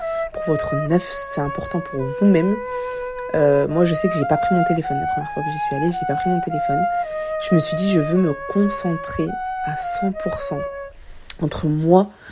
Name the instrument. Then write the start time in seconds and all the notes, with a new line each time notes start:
flute
0.00 E5
0.32 D#5
0.89 C#5
1.98 B4
3.67 D#5
4.21 F5
4.81 F#5
5.19 G#5
5.90 F#5
6.48 F5
7.03 D#5
8.15 C#5
9.26 F#5
9.82 F5
10.13 D#5
10.37 C#5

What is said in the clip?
Pour votre neuf, c'est important pour vous-même. Euh, moi, je sais que j'ai pas pris mon téléphone la première fois que j'y suis allée. J'ai pas pris mon téléphone. Je me suis dit, je veux me concentrer à 100% entre moi